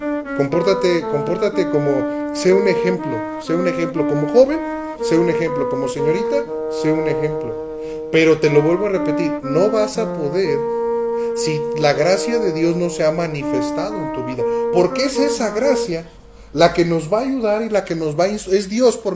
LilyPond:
\new Staff \with { instrumentName = "bassoon" } { \time 4/4 \tempo 4 = 121 d'8 cis'8 b4 a4 d'4~ | d'4 ais4 dis'4 c'4 | d'4 dis'4 ais4 b4 | ais4 dis2.~ |
dis4 dis'4 d'4 c'4 | f4 ais2. | dis2. d'4 | dis'4 ais4 c'8 ais8 gis8 ais8 | }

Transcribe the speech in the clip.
Compórtate, como, sé un ejemplo, sé un ejemplo como joven, sé un ejemplo como señorita, sé un ejemplo. Pero te lo vuelvo a repetir, no vas a poder si la gracia de Dios no se ha manifestado en tu vida. Porque es esa gracia la que nos va a ayudar y la que nos va a es Dios por